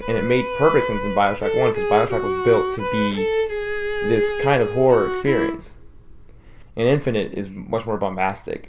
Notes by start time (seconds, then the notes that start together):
0.00 B4
1.41 A4
1.75 G#4
2.10 F#4
2.78 B4
3.16 A4
3.49 G#4
4.90 F#4
5.25 E4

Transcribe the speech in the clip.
And it made perfect sense in Bioshock One because Bioshock was built to be this kind of horror experience. And Infinite is much more bombastic.